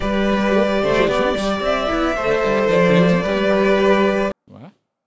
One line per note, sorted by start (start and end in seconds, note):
0.00 0.82 G3
0.00 1.87 G4
0.00 0.82 B4
0.00 1.61 D5
0.82 1.08 A3
0.82 1.09 C5
1.08 1.35 B3
1.08 2.15 D5
1.36 1.60 G3
1.60 1.87 C4
1.60 2.70 E5
1.87 2.16 B3
1.87 2.14 E4
2.15 2.43 A3
2.15 3.26 A4
2.15 3.22 C5
2.43 2.69 G3
2.69 3.23 F3
2.69 4.32 D5
3.22 4.32 G3
3.22 4.32 G4
3.22 4.30 B4